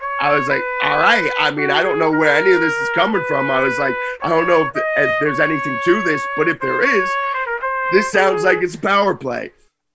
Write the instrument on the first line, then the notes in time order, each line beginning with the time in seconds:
trumpet
0.00 C#5
0.49 B4
1.57 F#4
1.83 G#4
2.12 A#4
3.12 B4
4.20 C#5
4.74 D#5
5.25 C#5
6.60 C5
6.82 C#5
7.33 C5
7.46 A#4
7.61 C5
8.13 G#4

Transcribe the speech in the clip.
I was like, "All right." I mean, I don't know where any of this is coming from. I was like, I don't know if, the, if there's anything to this, but if there is, this sounds like it's a power play.